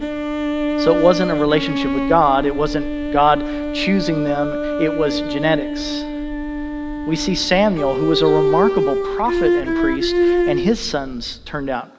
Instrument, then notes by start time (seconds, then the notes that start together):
viola
0.00 D4
1.49 C#4
2.20 D4
7.76 G4
9.26 F4
9.65 E4
9.99 F4